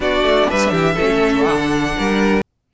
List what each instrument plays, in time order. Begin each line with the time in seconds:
0.00 cello B3, viola D4, violin F#4 D5
0.22 cello A3
0.49 cello G3, violin B4 E5
0.71 cello E3, violin G4
0.94 cello A3, viola C#4, violin A4
1.44 cello D3, viola D4, violin F#5
1.98 cello G3, violin A#4